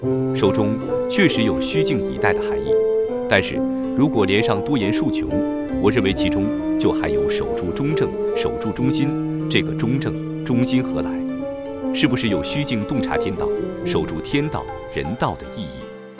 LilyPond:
\new Staff \with { instrumentName = "tuba" } { \time 4/4 \tempo 4 = 137 c4 c'4 b4 c'4 | g4 gis4 a4 b4 | c'2 ais4 dis'4 | d'4 c'4 d'4 dis'4 |
gis4 ais8 gis8 g8 gis8 ais4 | dis1 | c'2 cis'4 c'4 | cis'4. c'8 ais8 gis8 fis8 f8 | }